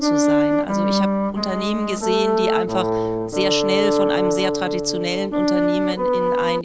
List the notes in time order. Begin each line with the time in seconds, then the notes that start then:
0.00 D4
0.66 G3
1.35 G#3
2.00 A3
2.65 A2
3.31 D3
5.30 D4
5.96 B3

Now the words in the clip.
zu sein. Also ich habe Unternehmen gesehen, die einfach sehr schnell von einem sehr traditionellen Unternehmen in ein,